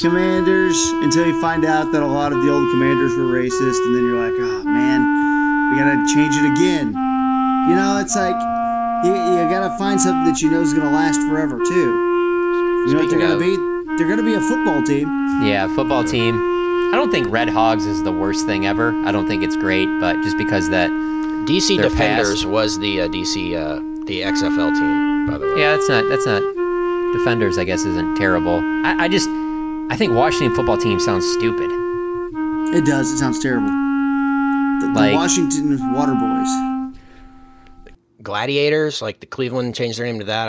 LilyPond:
\new Staff \with { instrumentName = "clarinet" } { \time 4/4 \tempo 4 = 52 e'2 f'4 fis'4 | d'2 c'4 ais4~ | ais8 c'8 d'4 f'2 | dis'4 cis'8 dis'8 f'4 dis'4~ |
dis'1~ | dis'4 d'4 g'4 f'4 | dis'2 f'2 | dis'4 cis'2 c'4 | }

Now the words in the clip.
Commanders until you find out that a lot of the old commanders were racist, and then you're like, oh man, we gotta change it again. You know, it's like you, you gotta find something that you know is gonna last forever too. You know what they're gonna of- be? They're gonna be a football team. Yeah, football team. I don't think Red Hogs is the worst thing ever. I don't think it's great, but just because that DC Defenders past- was the uh, DC uh, the XFL team, by the way. Yeah, that's not that's not defenders. I guess isn't terrible. I, I just I think Washington football team sounds stupid. It does. It sounds terrible. The, the Like- Washington Water Boys. Gladiators, like the Cleveland changed their name to that.